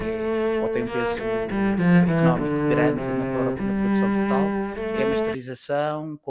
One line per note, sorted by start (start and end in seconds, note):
0.00 0.87 A3
0.87 1.17 A#3
1.19 1.49 A3
1.51 1.77 G3
1.77 2.07 F3
2.07 2.37 E3
2.38 2.96 D3
2.96 3.56 C3
3.59 4.76 G3
4.76 5.35 A3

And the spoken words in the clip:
é, ou tem um peso económico grande na, na produção total, é a masterização,